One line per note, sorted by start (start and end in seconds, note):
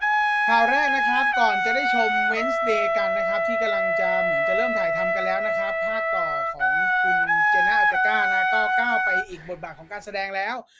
0.00 1.33 G#5
1.33 2.34 F#5
2.35 6.57 E5
6.59 7.26 F#5
7.26 7.93 G#5
7.93 9.28 F#5